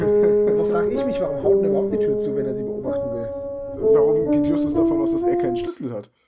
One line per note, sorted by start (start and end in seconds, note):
0.00 0.92 G#3
0.94 1.42 C#4
1.43 1.89 G3
1.89 2.84 G#3
2.84 3.78 C#4
3.81 4.26 A3
4.26 4.73 D4
4.74 5.21 E4
5.21 5.67 F4